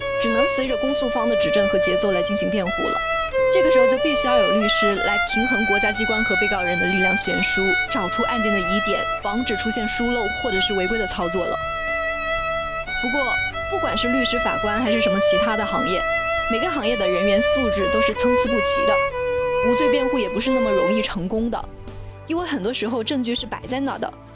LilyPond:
\new Staff \with { instrumentName = "violin" } { \time 4/4 \tempo 4 = 91 cis''4 d''2. | e''4 c''4 d''4 e''8 f''8 | g''4 fis''4 g''4 fis''4 | e''2 fis''2~ |
fis''4 e''2~ e''8 fis''8~ | fis''8 e''2 d''4 e''8~ | e''4. d''4. cis''8 b'8 | cis''4 b'2 c''4 | }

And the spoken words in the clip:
只能随着公诉方的指证和节奏来进行辩护了。这个时候就必须要有律师来平衡国家机关和被告人的力量悬殊，找出案件的疑点，防止出现疏漏或者是违规的操作了。不过，不管是律师、法官还是什么其他的行业，每个行业的人员素质都是参差不齐的，无罪辩护也不是那么容易成功的。因为很多时候证据是摆在那的，